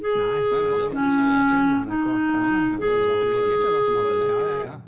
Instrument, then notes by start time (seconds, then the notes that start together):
clarinet
0.00 G#4
0.91 C#4
1.86 D#4
2.78 G#4